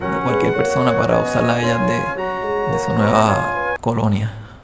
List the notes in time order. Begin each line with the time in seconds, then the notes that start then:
0.00 F#3 C#4 A#4 F#5
0.27 G#3 B4
0.52 A#3 F#4 C#5
1.07 B3 D#5 G#5
1.62 C#4 F4 C#5
2.15 F#3 F#4 A#5
2.41 G#3
2.69 A#3
2.96 B3
3.25 C#4 F4 G#5
3.53 B4